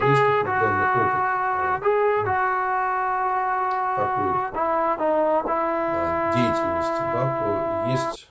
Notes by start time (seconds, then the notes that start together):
0.00 G#4
0.46 F#4
1.82 G#4
2.25 F#4
4.54 E4
4.99 D#4
5.47 E4